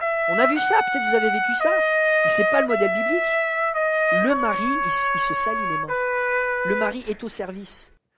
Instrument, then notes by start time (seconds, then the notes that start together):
trumpet
0.00 E5
0.55 F#5
1.59 D#5
2.69 E5
3.74 D#5
4.29 C#5
5.87 B4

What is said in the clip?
On a vu ça. Peut-être vous avez vécu ça. Mais c'est pas le modèle biblique. Le mari, il, il se salit les mains. Le mari est au service.